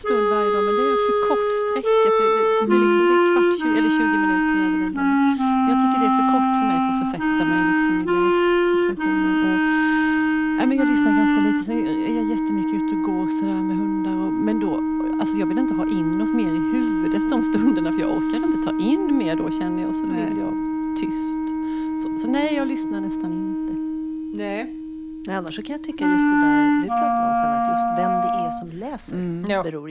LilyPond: \new Staff \with { instrumentName = "clarinet" } { \time 4/4 \tempo 4 = 67 gis'2 a'4 f'4 | dis'4. cis'8 c'2 | dis'4 f'4 dis'2 | d'4 dis'2.~ |
dis'1~ | dis'1~ | dis'1~ | dis'4 d'4 ais2 | }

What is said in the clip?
stund varje dag men det är en för kort sträcka. För jag, det, det blir liksom, det är kvart, 20, eller 20 minuter är det väl då. Men, men jag tycker det är för kort för mig för att få sätta mig liksom i lässituationen. Och, Nej, men jag lyssnar ganska lite. Sen är jag jättemycket ute och går sådär med hundar. Och, men då, alltså jag vill inte ha in något mer i huvudet de stunderna för jag orkar inte ta in mer då känner jag. Så då Nej. vill jag tyst. Så, så nej, jag lyssnar nästan inte. Nej. Annars så kan jag tycka just det där du pratade om Jeanette, just vem det är som läser Ja. beror